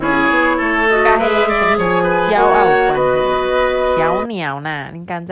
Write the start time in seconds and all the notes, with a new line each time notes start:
0.00 C#4 E4 G#4 C#5
0.30 B3
0.57 A3 A4
0.89 F#4 D#5
1.18 G#3 G#4 B4 E5
1.48 D5
1.77 F3 C#5 G#5
2.03 B4
2.34 A#3 F#4 C#5 F#5
2.93 B3 B4 D#5